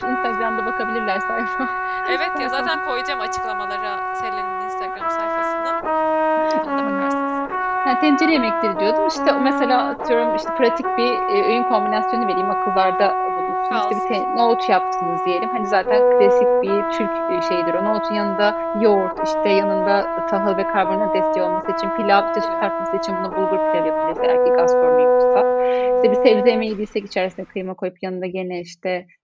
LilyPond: \new Staff \with { instrumentName = "trombone" } { \time 4/4 \tempo 4 = 72 fis'1~ | fis'2 e'4 dis'4 | cis'4 fis'4 e'8 dis'8 cis'4 | dis'8 e'8 fis'2.~ |
fis'2. b4 | e'2. dis'4 | e'4 dis'4 e'2 | dis'4 b2. | }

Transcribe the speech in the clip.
Instagram'da bakabilirler sayfa Evet ya, zaten koyacağım açıklamalara Selen'in Instagram sayfasını. Ona da bakarsınız. Ya, tencere yemekleri diyordum. İşte, mesela atıyorum, işte, pratik bir, eee, öğün kombinasyonu vereyim, akıllarda bulunsun. İşte, bir Kalsın. te nohut yaptınız diyelim. Hani, zaten klasik bir Türk, eee, şeyidir o. Nohutun yanında yoğurt, işte, yanında tahıl ve karbonhidrat desteği olması için pilav, işte, süt Pilav. artması için bunu bulgur pilavı yapabiliriz eğer ki gaz sorunu yoksa. Hı İşte, bir sebze yemeği yediysek içerisine kıyma koyup yanında gene, işte,